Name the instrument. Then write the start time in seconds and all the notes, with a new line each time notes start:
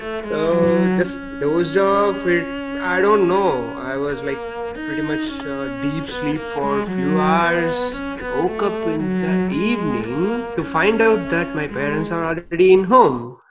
cello
0.00 A3
0.23 G#3
0.51 F#3
1.03 C#4
4.09 A#3
4.75 D#4
5.28 C#4
6.10 B3
6.35 A#3
6.61 G#3
6.87 F#3
7.40 B3
7.92 C#4
8.20 B3
8.47 A3
8.99 F#3
9.52 G#3
10.04 A#3
10.61 C#4
11.69 G#3